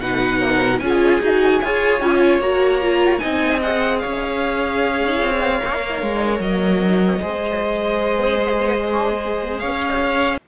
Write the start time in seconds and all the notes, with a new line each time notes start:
0.00 B2 D#4 B4 F#5
0.39 A#4
0.79 C#4 F4 G#4 G#5
1.21 D#4 F#4
1.63 F4 G#4 C#5
2.01 C#4 F4
2.38 A#3 F#4 A#5
2.81 F4
3.19 C4 D#4 D#5 G#5
3.61 G#4 F#5
3.98 C#5 F5
4.04 C#4
5.21 C4
5.59 A#3 A#4
6.02 G#3
6.39 F#3 D#5
7.21 G#3 G#4 C5
9.58 C#4 C#5 F5